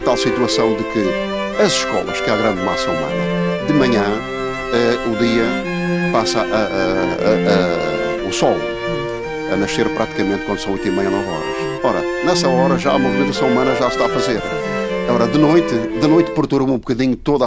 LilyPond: <<
  \new Staff \with { instrumentName = "violin" } { \time 4/4 \tempo 4 = 117 c''2 d''4 e''4 | f''4 e''4 d''2 | e''2 f''4 gis''4 | g''2 f''2 |
d''2 g''2~ | g''4 ais''2 a''4~ | a''4 g''4 f''4 e''4 | f''8 e''8 d''2 c''4 | }
  \new Staff \with { instrumentName = "violin" } { \time 4/4 g'4 a'8 c''4 b'8 c''4 | d''4 c''2 b'4 | c''1~ | c''4. ais'8 a'4 c''4 |
ais'1~ | ais'2 c''2~ | c''4 b'4 c''8 d''8 e''8 d''8 | c''2 b'4 a'4 | }
  \new Staff \with { instrumentName = "viola" } { \time 4/4 e'2 g'2~ | g'2 a'4 g'4~ | g'2 c'4 f'4~ | f'4 e'4 c'4 f'4~ |
f'2 dis'2~ | dis'4 f'4 g'4 f'4~ | f'8 e'8 d'4 a'4 g'4 | a'2 e'2 | }
  \new Staff \with { instrumentName = "cello" } { \time 4/4 c'8 b8 a4 g4 c'4 | b4 c'4 f4 g4 | c4 c'4 gis8 g8 f4 | c'4 c4 f4 a4 |
ais4 ais,4 dis2 | dis'4 d'4 e'4 f'4 | f4 g4 a8 b8 c'8 b8 | a8 g8 fis4 gis4 a4 | }
>>